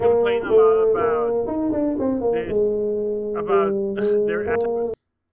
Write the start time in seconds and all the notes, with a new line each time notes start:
0.00 A#3
0.49 A3
1.00 A#3
1.47 D#4
1.72 D4
1.99 C4
2.20 A#3
2.48 G#3
3.47 G3
3.96 G#3
4.46 A#3